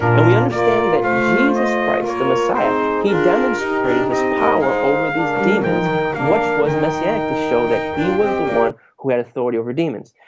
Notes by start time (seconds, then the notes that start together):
0.00 A#2 D4 F4 A#4
0.50 A#3 F4 A#4 D5
1.02 A3 C5 F5
1.54 D#5
2.03 A#3 A#4 C#5
2.54 C4 D#4 G#4 C5
3.07 D4 F4 A#4
3.56 D#4 G4
3.85 D4
4.10 C4 D#5
4.36 A#3
4.58 G#3 C5 F5
5.13 D4 A#4
5.37 G3
5.63 F3 D#4 G5
5.86 D#3
6.13 A#3 D4 F5
6.66 D#3 D#4 G5
7.68 D#4
7.97 D4 F4
8.19 C4 G4 D#5
8.45 A#3 D5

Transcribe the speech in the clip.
And we understand that Jesus Christ, the Messiah, he demonstrated his power over these demons, which was messianic to show that he was the one who had authority over demons.